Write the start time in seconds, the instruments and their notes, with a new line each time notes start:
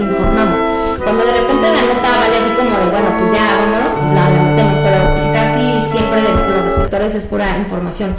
0.00 double bass C4, horn E4, saxophone G4, oboe E5
0.47 saxophone A4
0.97 double bass B3, horn F#4, saxophone B4, oboe D#5
1.47 double bass A3
1.94 double bass G#3, horn E4, oboe E5
2.94 double bass A3, saxophone A4, oboe C#5
3.94 double bass D3, horn D4, oboe F#5
5.89 double bass A3, horn C#4, oboe E5
6.40 saxophone G4